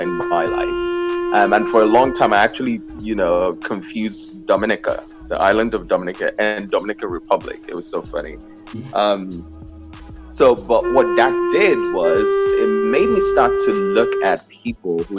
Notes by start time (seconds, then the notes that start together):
0.00 F4
2.38 D#4
10.80 F4
12.00 G4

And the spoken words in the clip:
in my life. Um, and for a long time, I actually, you know, confused Dominica, the island of Dominica, and Dominican Republic. It was so funny. Um, so, but what that did was it made me start to look at people who